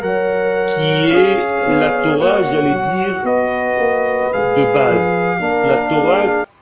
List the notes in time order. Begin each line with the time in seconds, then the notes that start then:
0.00 F#3 A#4 C#5 F#5
1.09 C#4 G#4 F5
1.66 B3
2.19 A#3 F#4 F#5
2.70 F#3
3.23 B3 B4 D#5
3.78 A#3
4.32 G#3 G#4 F5
4.87 F3
5.38 A#3 D4 A#4
5.94 G#4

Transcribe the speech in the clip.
qui est la Torah, j'allais dire, de base. La Torah